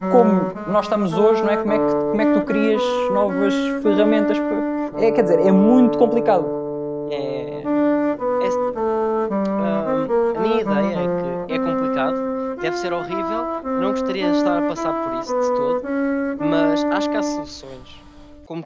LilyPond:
\new Staff \with { instrumentName = "bassoon" } { \time 4/4 \tempo 4 = 110 fis4 gis4 a4 d4 | d'8 cis'8 b4 cis'4 d'4~ | d'4 d2.~ | d2 d'4 b4 |
a4 g4 c'8 ais8 a8 g8 | f4 c'2 f'4 | e'4 c'4 d'4 e'4 | b4 cis'4 d'2 | }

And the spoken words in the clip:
como nós estamos hoje, não é? Como é que, como é que tu crias novas ferramentas? para- É, quer dizer, é muito complicado. É, é, é. É assim. hum, a minha ideia é que é complicado, deve ser horrível, não gostaria de estar a passar por isso de todo, mas acho que há soluções. Como